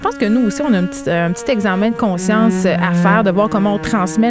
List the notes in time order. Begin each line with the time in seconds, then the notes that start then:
0.00 C#4
1.08 A#3
2.13 F#3
2.68 F3
3.21 D#3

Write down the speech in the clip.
pense que nous aussi, on a un petit, un petit examen de conscience euh, à faire, de voir comment on transmet